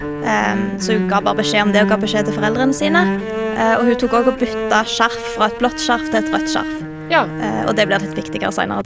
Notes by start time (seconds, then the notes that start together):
0.00 D3
0.39 G3
0.79 F#3
1.21 D3
1.62 G3
2.01 D3
2.79 G3
3.19 A3
3.61 B3
4.04 C4
4.38 A3
4.81 A#3
5.61 D#4
6.80 D#3